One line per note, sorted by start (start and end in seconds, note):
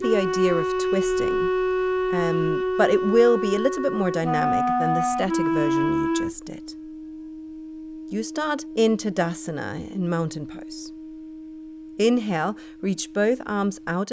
0.00 4.22 F#4
4.22 5.26 B3
5.26 6.31 E4
6.31 13.94 D#4